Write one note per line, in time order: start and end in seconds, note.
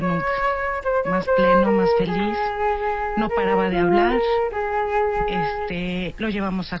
0.00 0.82 C#5
0.83 1.03 C5
1.03 1.23 C#5
1.26 1.64 C5
1.64 2.05 A#4
2.07 3.28 G#4
3.28 3.69 A#4
3.71 4.09 F4
4.09 4.51 A#4
4.51 5.74 G#4